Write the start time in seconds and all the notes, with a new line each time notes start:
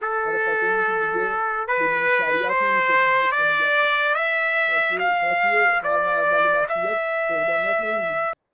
0.01 A4
1.67 B4
2.48 C5
3.31 D5
4.14 E5
4.98 F5
5.83 D5
6.69 E5